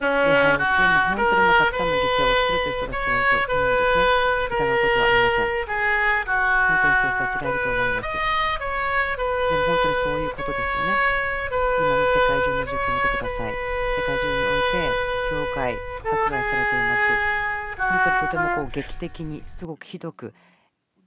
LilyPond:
\new Staff \with { instrumentName = "oboe" } { \time 4/4 \tempo 4 = 103 cis'4 fis'4 ais'4 b'4~ | b'4 cis''4 b'4.~ b'16 ais'16~ | ais'4.~ ais'16 gis'4 fis'4~ fis'16~ | fis'8. b'4 dis''4 cis''4 b'16~ |
b'4.~ b'16 cis''2 b'16~ | b'4.~ b'16 cis''4 b'4~ b'16~ | b'2.~ b'8 a'8 | gis'2~ gis'8 fis'4 f'8 | }